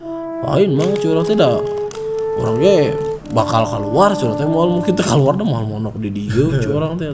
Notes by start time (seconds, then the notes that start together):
0.00 E4
0.63 G#4
1.93 A4
3.24 D4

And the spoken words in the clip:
Lain mang curang teh da orang ge bakal keluar curang teh moal mungkin teh keluar dah moal monok di dieu curang teh